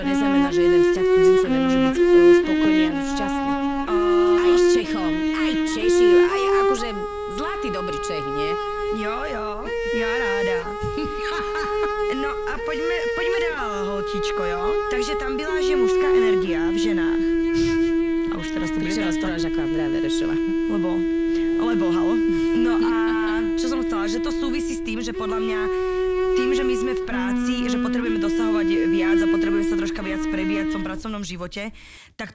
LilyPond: \new Staff \with { instrumentName = "viola" } { \time 4/4 \tempo 4 = 62 cis'8 f'8 fis'8 c'8 f'8 dis'8 cis'4 | f'4 dis'4 f'8 g'8 gis'4~ | gis'2 ais'4 gis'4~ | gis'4 ais'4 gis'2 |
fis'4 e'2 dis'4 | e'1~ | e'2 fis'2 | b4 e'2 dis'4 | }